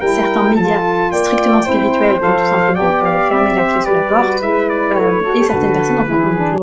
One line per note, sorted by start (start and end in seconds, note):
0.00 0.56 G3
0.00 0.56 E4
0.00 0.54 A#4
0.00 0.55 G5
0.54 1.11 F3
0.54 1.63 F4
0.54 1.10 A4
0.54 1.11 A5
1.11 1.66 A#3
1.11 1.65 D5
1.11 2.21 G5
1.63 2.20 C4
1.63 2.18 E4
1.63 2.73 C5
2.19 2.75 F3
2.19 2.74 A4
2.19 2.75 F5
2.73 4.12 G4
2.73 3.56 D5
2.73 3.03 G5
2.80 3.31 B3
3.04 3.30 F5
3.30 3.86 C4
3.30 3.84 E5
3.57 3.84 C5
3.84 4.41 G3
3.84 5.22 B4
3.84 4.39 D5
4.14 4.40 F#4
4.40 4.95 G#3
4.40 5.23 E4
4.40 4.68 E5
4.68 4.94 D5
4.94 5.50 A3
4.94 5.48 C#5
5.23 5.37 F#4
5.23 6.05 A4
5.37 5.48 G4
5.48 6.07 D3
5.48 6.03 F#4
5.48 6.58 B4
6.06 6.58 E3
6.06 6.34 E4
6.06 6.58 G#4
6.35 6.58 D4